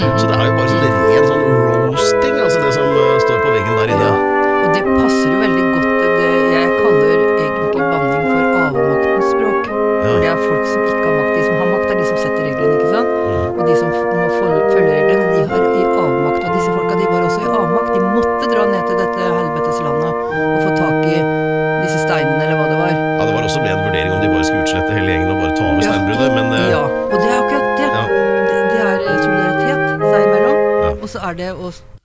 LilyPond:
<<
  \new Staff \with { instrumentName = "trumpet" } { \time 4/4 \tempo 4 = 62 a'2 b'4 c''4 | d''4 dis''2. | f''4 dis''8 cis''8 dis''2~ | dis''2 d''4 dis''4 |
f''2 d''2~ | d''4 g''2.~ | g''1 | gis''2 g''4 dis''4 | }
  \new Staff \with { instrumentName = "horn" } { \time 4/4 e'2 b'4. a'8 | g'2 gis'2~ | gis'4 g'4 gis'2~ | gis'4 f'2 g'4 |
f'4 a'4 ais'2~ | ais'1~ | ais'2. c''4~ | c''4 cis''2 c''4 | }
  \new Staff \with { instrumentName = "trombone" } { \time 4/4 c'2 e'2 | d'4 c'2. | cis'8 c'8 cis'4 c'2~ | c'2 ais2 |
c'4 f'2.~ | f'4 dis'2.~ | dis'1 | f'4 ais'4 gis'8 g'8 gis'4 | }
  \new Staff \with { instrumentName = "tuba" } { \time 4/4 a,4 a4 gis4 a4 | b4 c'2 gis4 | cis'8 c'8 ais4 gis2~ | gis4 a4 ais4 g4 |
a4 f4 ais2~ | ais4 dis2.~ | dis4 dis'4. d'8 c'8 ais8 | gis4 g4 dis4 gis4 | }
>>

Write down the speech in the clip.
Så det er jo bare sånn ren sånn roasting, altså det som uh, står på veggen der inne. Ja, og det passer jo veldig godt det Jeg kaller egentlig banning for avmaktens språk. Ja. For det er folk som ikke har makt. De som har makt, er de som setter reglene, ikke sant. Mm. Og de som må følge reglene, de er i avmakt. Og disse folka, de var også i avmakt. De måtte dra ned til dette helveteslandet og få tak i disse steinene, eller hva det var. Ja, Det var også med en vurdering om de bare skulle utslette hele gjengen og bare ta over Ja, steinbruddet, men det, Ja, og det er akkurat det. Ja. Det, det er eh, solidaritet seg imellom, Ja. og så er det å,